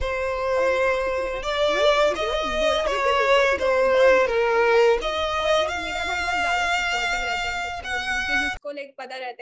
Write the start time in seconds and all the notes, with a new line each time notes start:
0.00 C5
1.42 D5
2.15 D#5
2.86 C#5
3.58 C5
4.27 A#4
5.01 D#5
5.68 F5
7.84 F#5